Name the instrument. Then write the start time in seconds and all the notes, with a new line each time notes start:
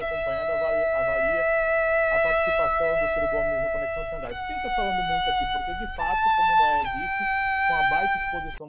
violin
0.00 E5
4.29 F#5
5.98 A5
6.84 G5